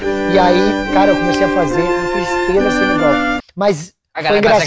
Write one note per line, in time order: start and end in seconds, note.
0.00 0.85 G3
0.00 0.85 D4
0.00 0.85 B4
0.00 1.70 G5
0.85 1.70 D4
0.85 1.70 G4
0.85 2.54 C5
1.70 2.54 F4
1.70 2.55 F4
1.70 2.57 A5
2.55 3.40 B3
2.55 3.40 D4
2.55 3.39 D5
2.55 2.98 G5
2.98 3.40 F5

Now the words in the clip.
E aí, cara, eu comecei a fazer uma tristeza sem igual. Mas A Foi galera, a engraçado.